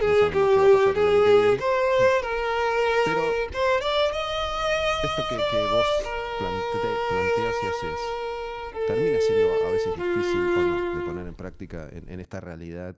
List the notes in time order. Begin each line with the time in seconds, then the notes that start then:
0.00 G#4
0.33 G4
0.95 G#4
1.60 C5
2.22 A#4
3.53 C5
3.81 D5
4.12 D#5
5.37 D5
6.04 A#4
8.72 A4
9.97 F4